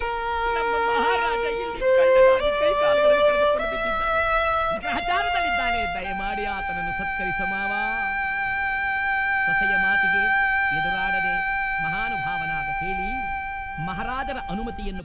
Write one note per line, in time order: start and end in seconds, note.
0.00 1.78 A#4
1.80 2.40 C5
2.40 3.58 D5
3.58 4.78 E5
4.82 6.02 F5
6.03 15.00 G5